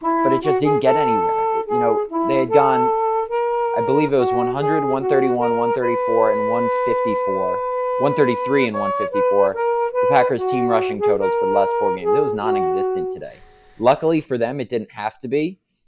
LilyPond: \new Staff \with { instrumentName = "saxophone" } { \time 4/4 \tempo 4 = 145 e'4 fis'8 gis'8 a'2 | gis'4 e'4 a'2 | ais'2 fis'4 gis'4 | fis'4 ais'4 b'2~ |
b'1~ | b'4 cis''4 b'4 ais'4 | b'4 fis'4. gis'8 ais'4~ | ais'4 gis'4 fis'2 | }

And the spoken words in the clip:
but it just didn't get anywhere. You know, they had gone. I believe it was 100, 131, 134, and 154. 133 and 154 the Packers team rushing totals for the last four games. It was non existent today. Luckily for them, it didn't have to be.